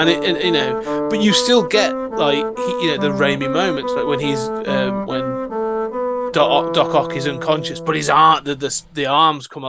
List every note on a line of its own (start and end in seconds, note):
0.00 0.41 D3
0.41 0.83 A3
0.83 1.26 D3
1.27 1.69 B3
1.72 2.09 C4
2.09 2.52 A3
2.54 2.95 B3
2.95 3.38 G3
3.39 3.80 C4
3.80 4.21 B3
4.21 4.63 A3
4.65 5.07 G3
5.08 5.49 C4
5.49 5.90 A3
5.90 6.32 B3
6.32 8.01 E3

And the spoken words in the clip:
And it, and, you know, but you still get like, he, you know, the Raimi moments, like when he's, um, when Doc, Doc Ock is unconscious, but his arm, the, the the arms come hmm.